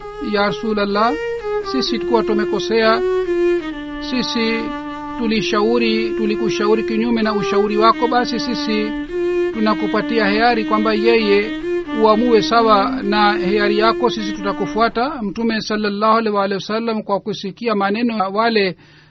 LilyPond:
\new Staff \with { instrumentName = "viola" } { \time 4/4 \tempo 4 = 129 gis'2 ais'4 gis'8 g'8 | f'2 fis'4 f'8. dis'16 | d'2.~ d'8 f'8~ | f'2.~ f'8 g'8~ |
g'8 f'8 dis'8 d'2 f'8~ | f'8 dis'4 d'4 dis'4 f'8 | d'8 dis'8 f'8 d'8 dis'4 c'4 | f'2~ f'8 dis'8 d'4 | }